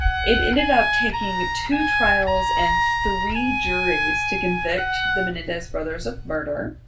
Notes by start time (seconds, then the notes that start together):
0.00 F#5
0.57 G#5
1.12 A#5
1.71 G#5
2.26 A#5
3.34 G#5
4.76 F#5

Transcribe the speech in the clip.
it ended up taking two trials and three juries to convict the Menendez brothers of murder.